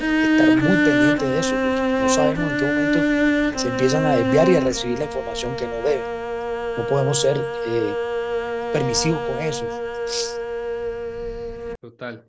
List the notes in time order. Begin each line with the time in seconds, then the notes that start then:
0.00 D#4
0.60 D4
1.17 C4
2.35 D4
3.53 C4
4.72 A#3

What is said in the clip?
estar muy pendiente de eso, porque no sabemos en qué momento se empiezan a desviar y a recibir la información que no deben. No podemos ser eh, permisivos con eso. Total.